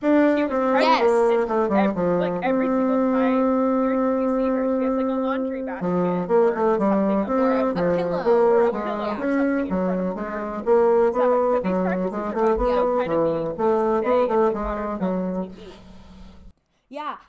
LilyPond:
\new Staff \with { instrumentName = "bassoon" } { \time 4/4 \tempo 4 = 124 d'4 c'4 ais4 a8 g8 | f4 c'2.~ | c'1 | f4 ais8 a8 g4 c'4 |
f4 ais4 gis4 cis'4 | fis4 gis4 ais4 b4 | fis4 gis8 a8 b4 e4 | a4 b8 a8 gis4 fis4 | }